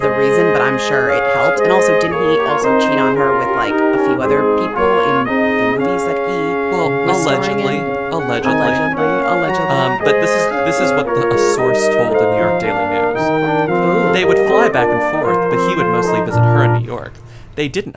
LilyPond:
<<
  \new Staff \with { instrumentName = "trumpet" } { \time 4/4 \tempo 4 = 114 dis''2 f''4 dis''4 | cis''4 c''4 ais'2 | gis'4 cis''4 dis''4 f''4~ | f''2.~ f''8 fis''8 |
gis''4 fis''8 f''8 ais''4 dis''4 | f''4 cis''4 dis''4 f''4~ | f''4 g''4 f''4 dis''4 | d''4 c''2 ais'4 | }
  \new Staff \with { instrumentName = "horn" } { \time 4/4 c''2 cis''4 c''4 | ais'4. gis'4 g'16 f'16 g'4 | dis'4 ais'4 gis'2~ | gis'1~ |
gis'4 cis''2 c''4 | cis''4 f'4 ais'4 c''4 | ais'2~ ais'8 a'8 g'4 | f'8 ais'4. a'4 f'4 | }
  \new Staff \with { instrumentName = "trombone" } { \time 4/4 gis'1~ | gis'8 g'16 f'16 dis'4 f'4 dis'8 cis'8 | c'4 f'4 dis'4 cis'4~ | cis'1 |
dis'4 cis'4 fis'4 gis'4~ | gis'4 ais'4 dis'2 | d'4 dis'8 d'8 c'4 ais8 c'8 | d'8. dis'16 f'8 c'8 f'8 dis'8 d'4 | }
  \new Staff \with { instrumentName = "tuba" } { \time 4/4 gis2 cis'4 gis4 | ais4 c'4 cis'4 dis'4 | gis4 ais4 c'4 cis'4~ | cis'4 cis2 cis'4 |
c'4 ais4 fis4 gis4 | cis'8 c'8 ais8 gis8 g4 a8 f8 | ais4 dis4 f4 g8 a8 | ais4 f2 ais,4 | }
>>